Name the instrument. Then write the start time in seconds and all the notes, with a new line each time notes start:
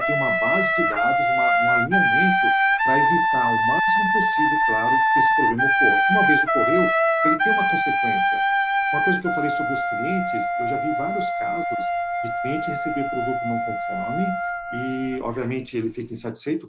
trumpet
0.00 E5
0.95 F5
1.90 G5
2.79 A5
5.57 G5
6.46 E5
7.38 G5
9.23 F5